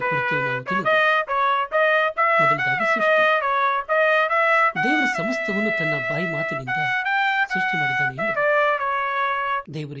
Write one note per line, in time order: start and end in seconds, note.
0.00 0.64 B4
0.66 0.84 C#5
0.84 1.26 D#5
1.27 1.70 C#5
1.71 2.14 D#5
2.16 2.58 E5
2.58 2.79 F#5
2.79 2.99 E5
2.99 3.41 D#5
3.41 3.84 C#5
3.88 4.29 D#5
4.29 4.72 E5
4.75 5.14 F#5
5.14 6.64 E5
6.66 7.04 F#5
7.04 7.47 G5
7.49 8.13 F#5
8.17 8.35 E5
8.35 8.78 D5
8.78 9.64 C#5